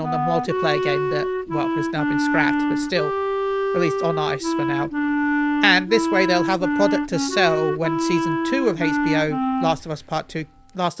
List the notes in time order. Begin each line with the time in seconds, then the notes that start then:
0.00 B3
0.46 F#4
1.47 E4
1.94 D4
2.93 G4
4.40 E4
4.89 D4
5.86 E4
6.58 D4
7.08 C#4
7.28 F#4
7.80 E4
8.76 D4
9.26 C4